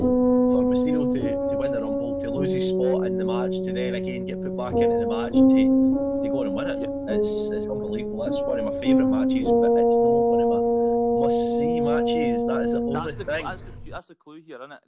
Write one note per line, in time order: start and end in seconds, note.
0.00 1.18 B3
1.20 2.36 C#4
2.36 4.71 F#3
4.72 5.30 A#3
5.33 5.91 C4
5.91 7.09 C#4
7.09 8.25 G#3
8.25 8.84 C#4
8.84 9.43 C4
9.44 12.97 A#3